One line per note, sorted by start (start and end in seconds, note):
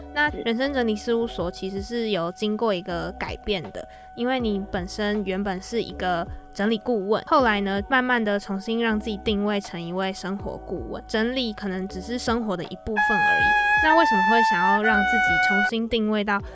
0.00 12.92 F#5
12.95 13.87 G#5
13.87 14.79 A5
14.82 15.69 F#5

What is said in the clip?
那人生整理事务所其实是有经过一个改变的，因为你本身原本是一个整理顾问，后来呢，慢慢的重新让自己定位成一位生活顾问。整理可能只是生活的一部分而已。那为什么会想要让自己重新定位到